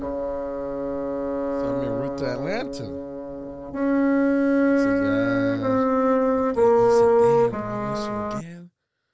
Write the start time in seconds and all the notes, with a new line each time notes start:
0.00 C#3
3.72 C#4
5.60 C4
6.55 A#3
7.51 G#3